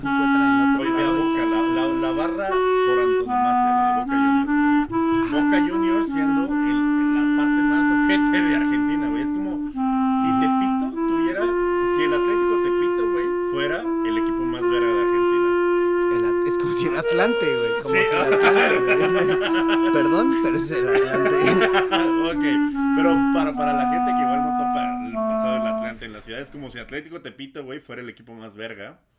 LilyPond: \new Staff \with { instrumentName = "clarinet" } { \time 4/4 \tempo 4 = 74 cis'4 e'2 fis'4 | b4 cis'8 d'8 e'8 d'8 e'8 cis'8 | d'1 | c'4. e'8 f'2~ |
f'4 e'4 f'2~ | f'4 ais'4 a'8 g'8 fis'4 | e'4. fis'16 g'16 fis'4 e'8 d'8 | cis'4 b2 a4 | }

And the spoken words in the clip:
encuentran en otro lado. Boca, la, la, barra por antonomasia, la de Boca Juniors, güey. Boca Juniors siendo el, la parte más ojete de Argentina, güey. Es como si Tepito tuviera, si el Atlético Tepito, güey, fuera el equipo más verga de Argentina. El es como si el Atlante, güey. Como si el Atlante, güey. Perdón, pero es el Atlante. ok, pero para, para la gente que igual no topa el pasado del Atlante en la ciudad, es como si Atlético Tepito, güey, fuera el equipo más verga.